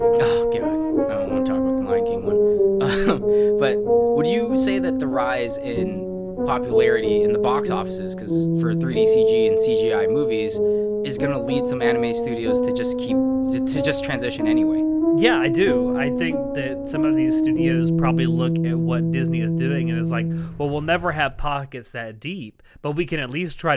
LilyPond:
\new Staff \with { instrumentName = "tuba" } { \time 4/4 \tempo 4 = 94 ais4 dis'8 cis'8 c'4 ais8 gis8 | g4 gis4 ais4 c'4 | cis'4 fis4 b8 a8 gis4 | fis4 e4 a2~ |
a8 gis4 cis'8 b8 ais4 b8~ | b8 c'4 cis'4 dis'4 e'8~ | e'8 b4 cis'4 dis'4 e8~ | e1 | }